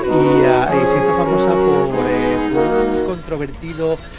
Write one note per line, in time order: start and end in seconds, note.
0.00 0.66 B2
0.00 0.65 D#4
0.00 0.62 F#4
0.00 0.64 B4
0.65 1.28 F3
0.65 1.88 C#4
0.65 1.26 G#4
0.65 1.25 C#5
1.25 1.88 F#3
1.25 1.87 F#4
1.25 1.87 A#4
1.88 2.50 G#3
1.88 2.50 B3
1.88 3.15 D#4
1.88 2.50 G#4
2.50 3.14 D#3
2.50 3.12 A#3
2.50 3.11 F#4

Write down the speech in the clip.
Y, ah, y se hizo famosa por, eh, por un controvertido,